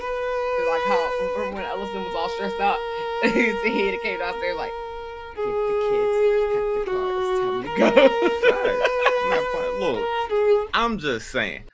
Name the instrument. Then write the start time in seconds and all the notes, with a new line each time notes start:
violin
0.00 B4
1.55 A#4
5.35 G#4
6.86 F#4
7.65 A#4
8.41 B4
9.94 A#4
10.29 G#4